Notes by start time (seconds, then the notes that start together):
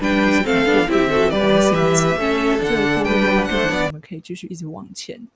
0.00 G3 D4 B4 G5
0.44 A3 C4 A4 F5
0.65 B3 D4
0.87 C4 E4 G4 E5
1.10 F#4 A4
1.30 G3 G4 B4 D5
1.73 E3 E5
2.16 A3 C#4 A4
2.59 D3 D4 F#5
3.03 G3 B4 G5
3.44 C5 F#5
3.51 A3
3.69 B3 D5